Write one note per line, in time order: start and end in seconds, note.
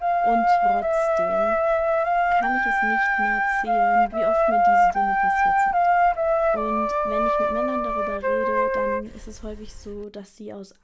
0.00 0.81 F5
0.81 2.04 E5
2.04 2.41 F5
2.41 3.64 G5
3.65 4.06 F5
4.12 4.51 E5
4.51 4.92 F5
4.94 5.72 G5
5.72 6.13 F5
6.15 6.56 E5
6.56 8.20 D5
8.22 9.04 C5